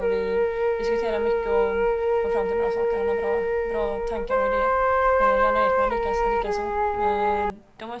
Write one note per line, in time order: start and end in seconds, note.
0.00 4.29 A#4
4.29 5.89 C5
5.89 6.43 A#4
6.43 7.50 G#4